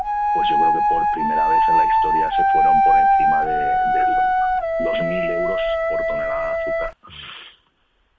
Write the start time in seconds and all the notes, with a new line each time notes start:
0.00 G#5
1.15 A5
2.30 G5
3.45 F#5
4.60 E5